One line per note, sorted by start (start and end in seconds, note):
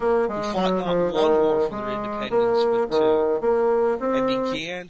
0.00 0.28 A#3
0.28 0.55 G#3
0.55 0.84 F#3
0.84 1.12 F3
1.12 1.69 D#3
1.70 2.28 G#3
2.30 2.87 A#3
2.89 3.41 D#3
3.41 3.98 A#3
3.99 4.56 C4